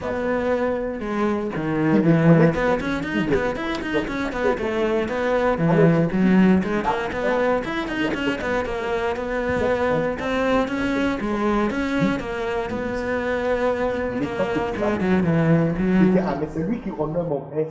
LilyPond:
\new Staff \with { instrumentName = "cello" } { \time 4/4 \tempo 4 = 118 b2 gis4 dis4 | e4 b8 cis'8 dis'8 b8 e'8 dis'8 | cis'8 b8 a4 b4 e4 | fis4 gis8 ais8 b4 e'8 dis'8 |
cis'8 b8 ais4 b2 | c'4 cis'4 gis4 cis'4 | ais4 b2. | ais4 gis8 fis8 e4 fis4 | }